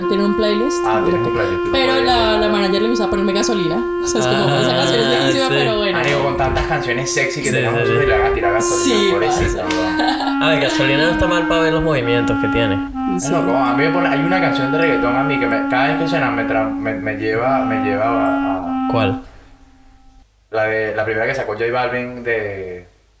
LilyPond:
\new Staff \with { instrumentName = "clarinet" } { \time 4/4 \tempo 4 = 100 f'1~ | f'1~ | f'1~ | f'4 g'4 f'2 |
dis'4 cis'8. dis'2~ dis'16 | cis'4. c'8 cis'2~ | cis'1~ | cis'4 c'4 cis'4 c'4 | }